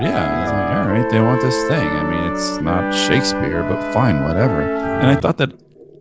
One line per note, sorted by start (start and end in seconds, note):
0.00 0.86 B3
0.00 0.87 E4
0.00 0.87 G#4
0.00 0.45 E5
0.45 0.87 D5
0.86 1.74 A3
0.86 1.73 E4
0.86 2.62 A4
0.86 1.73 C5
1.73 2.62 F#3
1.73 4.36 D4
1.73 2.60 D5
2.64 3.51 G3
2.64 3.49 G4
2.64 3.51 B4
3.49 4.35 G#3
3.49 4.35 B4
3.49 5.20 E5
4.35 5.20 A3
4.35 5.20 C#4
4.35 4.79 A4
4.81 5.20 G4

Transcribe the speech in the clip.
Yeah. It's Yeah. like, all right, they want this thing. I mean, it's not Shakespeare, but fine, whatever. And I thought that